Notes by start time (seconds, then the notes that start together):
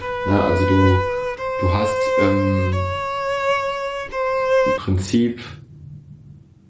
0.00 B4
1.37 C5
2.72 C#5
4.11 C5